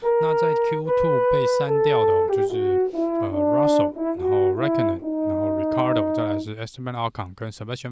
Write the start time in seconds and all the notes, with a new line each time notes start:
0.02 A#4
0.85 B4
1.67 A4
2.28 G4
2.50 F#4
2.93 E4
3.31 D4
3.95 E4
4.17 F#4
4.56 E4
5.02 D#4